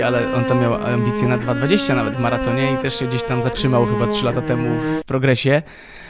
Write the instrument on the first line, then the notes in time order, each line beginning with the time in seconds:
cello
0.00 C4
0.70 G#3
1.43 C#4
2.13 C4
2.84 A#3
3.56 G#3
4.32 D#3